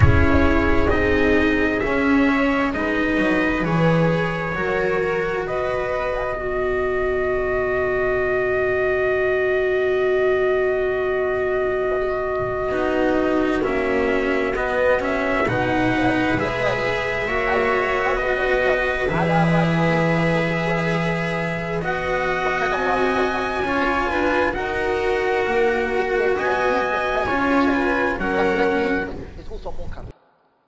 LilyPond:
<<
  \new Staff \with { instrumentName = "trumpet" } { \time 4/4 \tempo 4 = 66 cis''4 dis''4 e''4 dis''4 | cis''2 dis''2~ | dis''1~ | dis''2. e''4 |
dis''8 e''8 fis''4 e''2 | dis''4 e''2. | fis''4 gis''2 fis''4~ | fis''4 gis''2 fis''4 | }
  \new Staff \with { instrumentName = "viola" } { \time 4/4 gis'2~ gis'8 cis''8 b'4~ | b'4 ais'4 b'4 fis'4~ | fis'1~ | fis'1~ |
fis'4 b'2 cis''4 | b'1 | dis''2 cis''8 b'8 ais'4~ | ais'4 dis''4 cis''8 b'8 ais'4 | }
  \new Staff \with { instrumentName = "cello" } { \time 4/4 e'4 dis'4 cis'4 dis'4 | gis'4 fis'2 b4~ | b1~ | b2 dis'4 cis'4 |
b8 cis'8 dis'4 gis'4 fis'4~ | fis'4 gis'2. | fis'2 f'4 fis'4~ | fis'2 f'4 cis'4 | }
  \new Staff \with { instrumentName = "double bass" } { \time 4/4 cis'4 c'4 cis'4 gis8 fis8 | e4 fis4 b,2~ | b,1~ | b,2 b4 ais4 |
b4 b,4 gis4 ais4 | b4 e2. | b4 c'4 cis'8 d'8 dis'4 | ais4 b4 cis'4 fis4 | }
>>